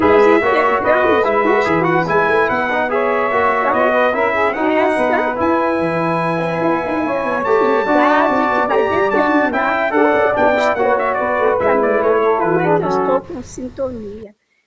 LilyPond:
<<
  \new Staff \with { instrumentName = "trumpet" } { \time 4/4 \tempo 4 = 145 e''2 dis''4 e''4~ | e''8 fis''8 gis''4 fis''4 e''4~ | e''4 dis''4 e''4 fis''4~ | fis''4 gis''2.~ |
gis''2 a''2~ | a''4 ais''4 a''4 g''4 | fis''4 g''4 fis''8 e''8 d''4 | e''8 d''8 cis''4 b'4 a'4 | }
  \new Staff \with { instrumentName = "saxophone" } { \time 4/4 b'4 cis''4 b'2~ | b'2. cis''4~ | cis''4. b'8 ais'8 gis'8 fis'4 | b'1~ |
b'4 cis''2 d''4~ | d''2. e''4 | d''2 cis''4 b'4~ | b'4. a'4 gis'8 fis'4 | }
  \new Staff \with { instrumentName = "trombone" } { \time 4/4 gis'4 fis'2 e'8 fis'8 | gis'8 fis'8 e'4. dis'8 gis'4 | fis'2 e'4 dis'4~ | dis'4 e'2.~ |
e'2 g'4 fis'4~ | fis'4 g'4 fis'4 e'4 | a'4 d'8 e'8 fis'2 | e'2~ e'8 d'8 cis'4 | }
  \new Staff \with { instrumentName = "tuba" } { \time 4/4 gis4 ais4 b8 a8 gis4 | e4 gis8 a8 b2 | ais4 b4 cis'4 dis'4 | b4 e'4 e2 |
e'8 dis'8 cis'8 b8 a4 d'4 | c'8 b8 a8 g8 d'4 cis'4 | d'8 cis'8 b4 ais4 b8 a8 | gis4 a4 e4 fis4 | }
>>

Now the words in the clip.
nos integramos uns com os outros. Então, é essa é, afinidade que vai determinar como que eu estou a caminhando, como é que eu estou com sintonia.